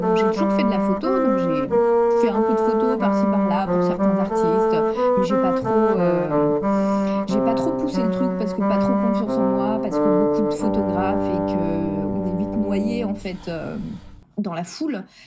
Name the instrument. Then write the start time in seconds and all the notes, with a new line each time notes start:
bassoon
0.00 A3
0.35 G3
1.02 C4
1.69 A#3
2.31 A3
2.98 G3
3.66 F3
3.97 G3
4.28 A3
4.94 B3
5.28 C4
5.63 A3
5.96 F3
6.27 D3
6.61 G3
7.27 C3
7.92 F#3
8.58 G3
9.24 C3
9.90 D3
10.57 G2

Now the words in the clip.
Donc j'ai toujours fait de la photo, donc j'ai fait un peu de photos par-ci par-là pour certains artistes, mais j'ai pas trop euh, j'ai pas trop poussé le truc parce que pas trop confiance en moi, parce que beaucoup de photographes et que on est vite noyé en fait. Euh, dans la foule